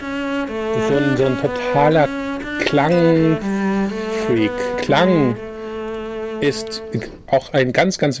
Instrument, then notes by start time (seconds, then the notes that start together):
cello
0.00 C#4
0.48 A3
0.93 D4
1.22 C#4
1.45 B3
1.92 C#4
2.43 D4
2.67 C#4
2.90 B3
3.18 A3
3.41 G3
3.90 A3
4.37 B3
4.87 G#3
5.35 A3